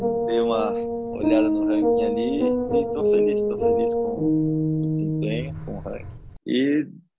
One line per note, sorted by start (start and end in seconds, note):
0.00 1.19 A#3
1.22 1.81 D#4
1.81 2.40 A#3
2.40 2.69 B3
2.70 2.97 A#3
2.97 3.57 G#3
3.60 4.17 A#3
4.17 5.35 D#3